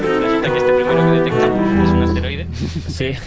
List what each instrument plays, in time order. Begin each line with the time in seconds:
0.00 double bass C4, cello D#4, horn F#4, clarinet A4
0.22 cello E4, horn E4
0.42 double bass D#3, cello B3, horn F#4, clarinet B4
0.87 double bass E3, horn E4, clarinet G4
1.30 double bass B2, cello A3, horn D#4, clarinet F#4
1.51 cello G3, clarinet E4
1.72 double bass E2, horn B3